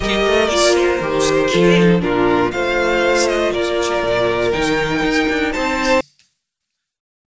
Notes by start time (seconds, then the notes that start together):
0.00 G3 G4 A#4 D#5
0.26 A3
0.48 A#3 F4 D5
0.74 C5
1.01 D#3 G4
1.51 F3 F4 A4
1.77 D#4
1.99 A#2 D4 F4 A#4
2.51 A3 F4 C5 F5
3.27 D#5
3.52 A#3 A#4 D5
4.02 A#2
4.52 D#3 D#4 G5
5.02 D#4
5.29 D4
5.52 C4 C5 A5